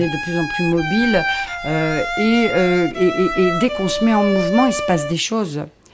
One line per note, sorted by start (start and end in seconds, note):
0.00 0.73 G#5
0.76 1.47 G5
1.47 2.93 F5
2.94 3.67 E5
3.68 5.13 D5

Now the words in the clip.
est de plus en plus mobile et, et, et, dès qu'on se met en mouvement, il se passe des choses.